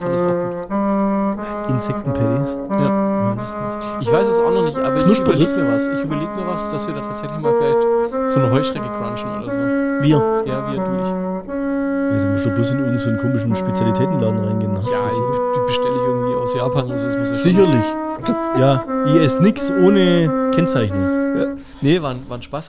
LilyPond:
\new Staff \with { instrumentName = "bassoon" } { \time 4/4 \tempo 4 = 89 f4 g4 gis4 cis4 | g4 gis4 ais4 c'4 | cis'4 gis2 ais4 | c'4 gis4 cis'4 a8 gis8 |
fis4 cis'2. | fis2 b2~ | b4 cis'4 dis'4 e'4 | c'4 cis'4 c'4 cis'4 | }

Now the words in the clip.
fand das auch gut. Insektenpaddies? Ja. Ich weiß es nicht. Ich weiß es auch noch nicht, aber ich überlege mir was. Ich überlege mir was, dass wir da tatsächlich mal vielleicht so eine Heuschrecke crunchen oder so. Wir. Ja, wie du ich. Ja, dann musst du bloß in irgendeinen so komischen Spezialitätenladen reingehen. Ja, das, die, die bestelle ich irgendwie aus Japan oder so. Das muss ja Sicherlich. ja, esse nichts ohne Kennzeichnung. Ja. Nee, war, ein- war ein Spaß.